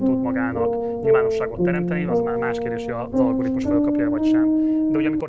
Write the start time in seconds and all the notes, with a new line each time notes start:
0.00 C4
0.54 A#3
1.03 A3
1.58 F3
2.08 A#3
3.12 C4
3.64 D4
4.16 D#4